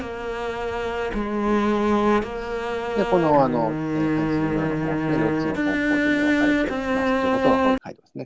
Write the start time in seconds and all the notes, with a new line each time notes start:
0.00 A#3
1.13 G#3
2.22 A#3
3.36 D#3
5.55 D4
6.69 C4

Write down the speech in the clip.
うん、で、この、あの、えー、関節医療の方法で4つのコンポーネントに分かれていますということがここに書いてますね。